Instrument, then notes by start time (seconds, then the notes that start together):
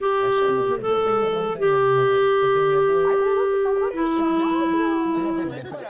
clarinet
0.00 G4
0.81 A4
1.58 G4
3.93 E4